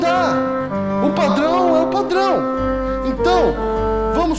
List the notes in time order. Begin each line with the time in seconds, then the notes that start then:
0.03 C4
0.69 G3
1.40 C3
2.12 C4
3.17 A#3
3.55 A3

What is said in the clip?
dá. O padrão é o padrão. Então, vamos